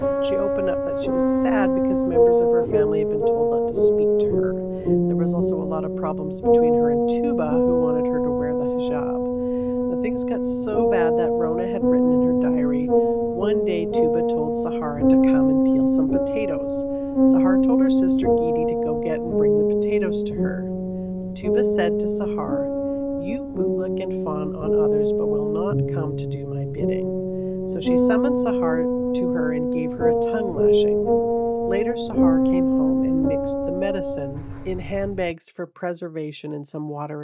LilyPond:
\new Staff \with { instrumentName = "tuba" } { \time 4/4 \tempo 4 = 56 cis'4 c'4 ais8 gis8 ais8 gis8 | fis8 f8 fis4 ais4 b4~ | b2 ais4 b4 | ais8 gis8 ais4 c'4 cis'4 |
c'4 ais4 gis4 fis4 | gis4 cis'4 fis4 gis4 | cis4 fis4 b2 | ais8 gis8 ais4 c'4 cis'4 | }